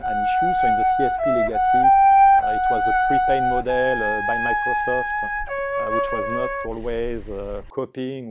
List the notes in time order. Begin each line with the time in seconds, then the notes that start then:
0.00 F#5
1.18 E5
1.52 F#5
1.83 G5
2.40 F#5
3.68 G#5
5.47 C#5